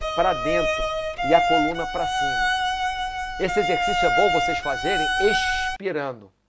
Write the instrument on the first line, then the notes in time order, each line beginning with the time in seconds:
violin
0.01 D#5
1.17 F5
1.74 F#5
3.47 F5
4.62 F#5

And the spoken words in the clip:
para dentro e a coluna para cima. Esse exercício é bom vocês fazerem expirando,